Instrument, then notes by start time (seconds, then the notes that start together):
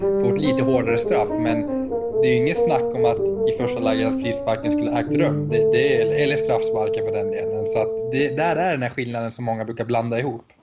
tuba
0.00 G3
0.43 C4
0.86 A#3
1.04 G#3
1.29 D#4
1.48 D4
1.67 C4
1.90 A#3
2.11 A3
2.54 A#3
2.95 A3
3.17 G3
3.36 A3
3.58 B3
3.79 C4
4.21 C#4
4.62 D4
5.07 D3
5.49 A3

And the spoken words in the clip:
få ett lite hårdare straff. Men det är ju inget snack om att i första läget att frisparken skulle ägt rum. Det, det eller straffsparken för den delen. Så att det, där är den här skillnaden som många brukar blanda ihop.